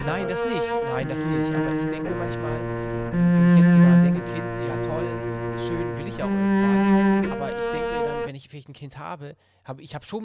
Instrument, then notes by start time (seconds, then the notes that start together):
cello
0.00 A#3
1.01 D#3
2.08 A#2
3.11 F3
4.15 A#2
6.20 G3
7.25 A#3